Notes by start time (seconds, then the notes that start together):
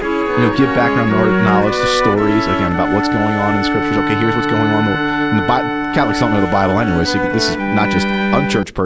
0.00 C#4 E4 G#4 C#5
0.26 B3 D#4
0.55 A#3 C#4 F#4
0.79 G#3 G#4
1.07 F#3 F#4 A#4
1.62 B3 B4 D5
2.16 C#4 E4 A4 E5
2.69 D4 F#5
3.79 D3
5.96 D4
6.80 C#4
7.04 B3 B4
7.31 A3
7.57 G3 G5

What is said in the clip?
you know, give background knowledge to stories again about what's going on in the scriptures. Okay, here's what's going on in the, the Bi- Catholics don't know the Bible anyway, so could, this is not just unchurched